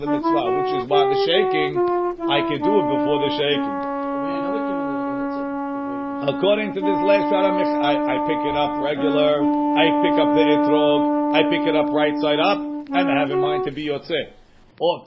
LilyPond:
\new Staff \with { instrumentName = "saxophone" } { \time 4/4 \tempo 4 = 140 d'8 e'8 fis'4 g'4 fis'4 | f'4 e'4 d'2 | cis'1~ | cis'2.~ cis'8. d'16~ |
d'1~ | d'8. cis'4 d'2~ d'16~ | d'1~ | d'2 cis'4 fis'4 | }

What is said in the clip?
the mitzvah, which is why the shaking, I could do it before the shaking. According to this last shara, I, I pick it up regular. I pick up the etrog. I pick it up right side up, and I have in mind to be yotze. Or